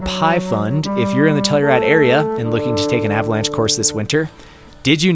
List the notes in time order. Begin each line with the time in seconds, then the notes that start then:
0.00 F#3
0.84 G3
1.60 A3
2.41 D3